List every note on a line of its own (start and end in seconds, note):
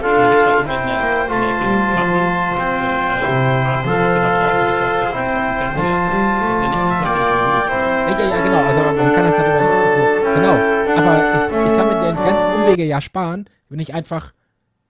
0.00 0.67 D4
0.00 0.65 F4
0.00 0.64 A4
0.00 0.65 F5
0.65 0.99 C4
0.65 1.28 E4
0.65 6.71 C5
0.65 1.29 G5
1.00 1.29 A#3
1.28 1.61 A3
1.28 3.19 F4
1.28 2.57 A5
1.62 1.92 G3
1.92 2.56 F3
2.57 3.21 C4
2.57 3.86 G5
3.20 3.84 C3
3.20 3.84 E4
3.84 4.48 F3
3.84 5.10 A4
3.84 5.14 F5
4.49 5.11 F4
5.10 5.75 C4
5.10 5.74 E4
5.10 5.78 G5
5.75 6.07 F3
5.75 7.66 F4
5.75 7.03 A5
6.10 6.40 G3
6.40 6.72 A3
6.71 7.04 F3
6.71 6.87 D5
6.89 7.05 E5
7.03 7.69 A#3
7.03 7.68 D5
7.03 8.30 G5
7.67 8.33 C4
7.67 8.95 E4
7.67 8.16 C5
8.16 8.29 A#4
8.29 8.95 C#4
8.29 12.44 A4
8.29 8.93 A5
8.95 10.22 D4
8.95 9.59 D4
8.95 9.28 F#5
9.30 9.59 G5
9.59 10.20 F#3
9.59 10.23 A5
10.20 10.84 C#4
10.20 10.86 E4
10.20 10.86 G5
10.85 11.49 D4
10.85 11.50 D4
10.85 11.50 F#5
11.50 12.14 A3
11.50 12.12 C#4
11.50 12.14 E5
12.12 12.75 F#3
12.12 12.75 D4
12.12 12.75 D5
12.48 12.75 G#4